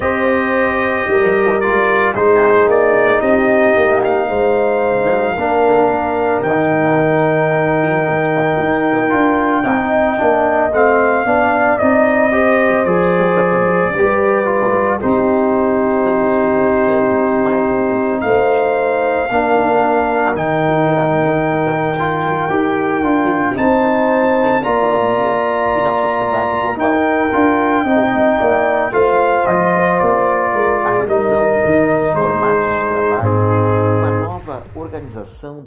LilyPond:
<<
  \new Staff \with { instrumentName = "trumpet" } { \time 4/4 \tempo 4 = 56 dis''4. d''8 c''8 d''8 dis''8. f''16~ | f''2 g''2~ | g''2 f''4 dis''4 | d''2 c''2~ |
c''4 f''2 g''4~ | g''2 a''4 ais''4~ | ais''4 g''2 f''8 dis''8 | d''4 dis''4 c''4 gis'4 | }
  \new Staff \with { instrumentName = "horn" } { \time 4/4 c''4 ais'4 gis'4 g'4 | c''4 ais'2.~ | ais'4 dis''4. d''4 c''8~ | c''4 b'4 g'2~ |
g'4 c''4 ais'2~ | ais'2 c''4 d''4~ | d''4 ais'4 dis''8 d''8 c''4~ | c''8 ais'16 gis'16 ais'4 gis'4 dis'4 | }
  \new Staff \with { instrumentName = "trombone" } { \time 4/4 g'4. f'8 dis'2~ | dis'4 d'4 dis'2~ | dis'8 f'8 dis'8 d'8 c'8 d'8 dis'8 g'8 | gis'4 g'8 f'8 dis'2~ |
dis'2 d'4 dis'4~ | dis'8 f'8 g'8 f'8 dis'4 f'4~ | f'4 dis'8 f'8 dis'4 f'4~ | f'4 dis'2 c'4 | }
  \new Staff \with { instrumentName = "tuba" } { \time 4/4 c'4 g4 gis8 ais8 c'8 ais8 | gis4 ais4 dis2 | dis'8 d'8 c'8 ais8 a8 b8 c'4 | f4 g4 c'2~ |
c'4 a4 ais4 dis4~ | dis4 dis'8 d'8 c'4 ais4~ | ais4 dis'8 d'8 c'8 ais8 a8 f8 | ais8 gis8 g8 dis8 gis4 gis,4 | }
>>